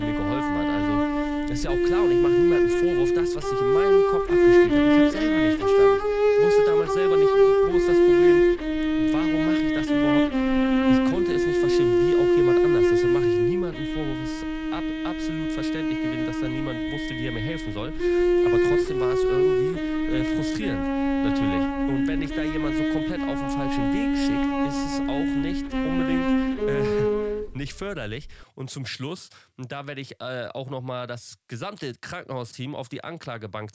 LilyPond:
\new Staff \with { instrumentName = "viola" } { \time 4/4 \tempo 4 = 70 d'2 f'2 | g'4 f'8 d'8 dis'8 g'8 gis'4 | g'4 f'4 dis'4. d'8 | c'4 f'2. |
dis'1~ | dis'4 f'4 fis'4 dis'4 | cis'2 dis'4 cis'4~ | cis'2 c'4 gis4 | }